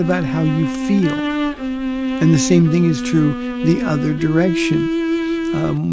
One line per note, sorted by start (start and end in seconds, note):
0.00 1.01 C4
1.01 1.53 D4
1.57 2.62 C4
2.65 4.18 B3
4.18 5.75 E4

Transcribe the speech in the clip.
about how you feel. And the same thing is true the other direction. Um,